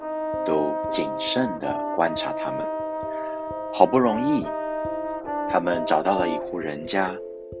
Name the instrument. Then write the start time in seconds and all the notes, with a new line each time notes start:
trombone
0.00 D#4
1.61 D4
2.00 D#4
4.02 D4
4.43 D#4
5.25 D4
5.64 D#4
6.03 D4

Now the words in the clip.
都谨慎的观察他们。好不容易，他们找到了一户人家，